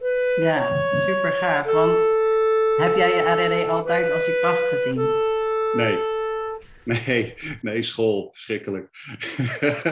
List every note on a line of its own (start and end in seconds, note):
0.00 0.55 B4
0.55 1.65 C#5
1.65 3.84 A4
3.84 4.94 B4
4.95 6.61 A4